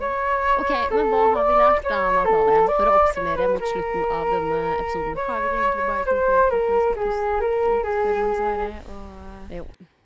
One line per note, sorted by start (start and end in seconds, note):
0.00 0.90 C#5
0.90 1.34 A4
1.34 1.79 D5
1.83 2.24 C#5
2.24 2.67 A4
2.67 3.12 D5
3.15 3.35 C#5
3.35 3.58 B4
3.60 5.15 A#4
5.15 6.05 C#5
6.06 6.50 C5
6.50 6.94 A#4
6.95 7.40 G#4
7.40 7.83 A#4
7.83 8.73 G#4